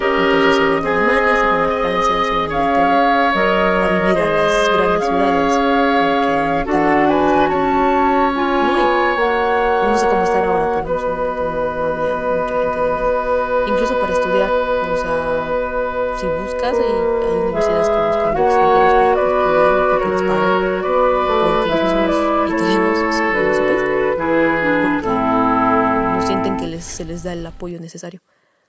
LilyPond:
<<
  \new Staff \with { instrumentName = "flute" } { \time 4/4 \tempo 4 = 72 dis''2. f''4 | dis''2 f''2 | fis''8 gis''8 a''4 gis''4 fis''4~ | fis''4 dis''2.~ |
dis''1~ | dis''4 e''4 fis''4 d''4 | cis''4 d''4 e''8 d''8 cis''4 | b'2 a'2 | }
  \new Staff \with { instrumentName = "oboe" } { \time 4/4 ais'4 gis'4 dis''4 cis''4~ | cis''4 c''4 cis''2 | a'8 b'8 cis''2.~ | cis''4 b'2.~ |
b'1~ | b'2 cis''4 b'4 | ais'4 b'2 a'4~ | a'4 gis'4 e'2 | }
  \new Staff \with { instrumentName = "clarinet" } { \time 4/4 g'4 gis'2. | ais'4 gis'2. | fis'2 f'4 fis'4~ | fis'1~ |
fis'1~ | fis'4 gis'4 fis'2~ | fis'2 e'2 | fis'4 e'8 d'8 c'2 | }
  \new Staff \with { instrumentName = "bassoon" } { \time 4/4 cis'4 c'2 cis'4 | fis4 gis4 cis'2 | d'4 cis'4. b8 ais4~ | ais4 b2.~ |
b1 | ais4 gis4 ais4 b4 | fis4 b8 a8 gis4 a4 | d4 e4 a,2 | }
>>